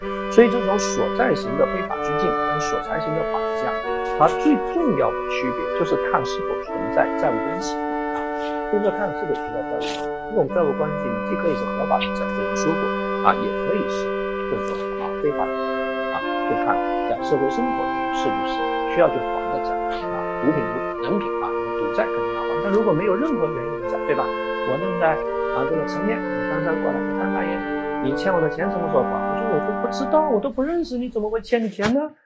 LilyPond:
<<
  \new Staff \with { instrumentName = "flute" } { \time 4/4 \tempo 4 = 63 d''4. e''8 fis''4 e''4 | fis''4 d''2 e''4 | fis''2. d''4~ | d''1 |
e''4 f''4 g''2 | f''4 dis''4 d''2~ | d''4 c''4 d''4. c''8 | ais'4 a'8 b'8 g'2 | }
  \new Staff \with { instrumentName = "oboe" } { \time 4/4 b'4. cis''8 d''4 cis''4~ | cis''4 b'2 a'4~ | a'2. b'4~ | b'1 |
c''4. b'8 c''2~ | c''4 a'4 ais'2~ | ais'4 c''4. ais'8 a'4~ | a'8 g'4 fis'8 d'2 | }
  \new Staff \with { instrumentName = "clarinet" } { \time 4/4 g'2 a'2 | fis'2 g'4 e'4 | d'1~ | d'4 g'2.~ |
g'4 f'4 e'2 | f'1~ | f'2~ f'8 g'8 d'4~ | d'2 ais2 | }
  \new Staff \with { instrumentName = "bassoon" } { \time 4/4 g2 d4 a4 | ais4 b2 cis'4 | d'2 d4 g4~ | g1 |
c'4 d'4 c4 c'8 ais8 | a4 f4 ais2~ | ais4 a4 ais4 fis4 | g4 d4 g2 | }
>>